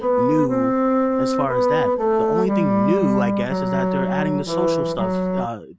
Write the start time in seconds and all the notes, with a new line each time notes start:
0.00 B3
0.47 C4
1.47 B3
1.97 A3
2.46 G3
3.49 F#3
4.45 E3
4.97 F#3